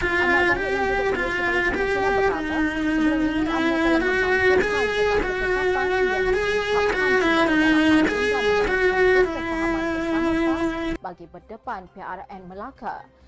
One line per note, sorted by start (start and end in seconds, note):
0.01 0.56 F4
0.56 1.14 G4
1.15 1.72 F4
1.74 2.31 G4
2.31 3.46 D#4
3.46 4.00 E4
4.00 4.58 F#4
4.61 5.19 G#4
5.22 6.33 F#4
6.33 6.91 G#4
6.93 7.21 F#4
7.21 7.47 E4
7.47 8.05 D#4
8.08 8.65 G#4
8.67 9.24 F#4
9.24 10.96 E4